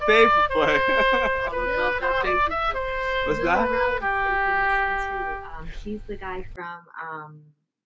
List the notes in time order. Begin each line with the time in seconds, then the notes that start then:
0.00 D5
0.49 C5
1.51 B4
2.01 C5
2.24 D5
2.49 E5
2.74 C5
3.54 B4
4.00 G4